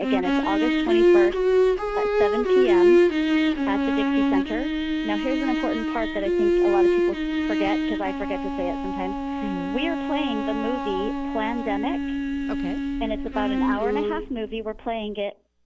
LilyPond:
\new Staff \with { instrumentName = "viola" } { \time 4/4 \tempo 4 = 135 c'8 cis'8 dis'4 f'4 fis'4 | gis'4. fis'8 f'4 dis'4 | cis'2 dis'2~ | dis'2 f'2 |
dis'2 cis'2~ | cis'1~ | cis'1~ | cis'2 c'4 gis4 | }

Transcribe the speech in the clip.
Again, it's August 21st at 7 p.m. at the Dixie Center. Now, here's an important part that I think a lot of people forget because I forget to say it sometimes. We are playing the movie Plandemic, Okay. and it's about an hour and a half movie. We're playing it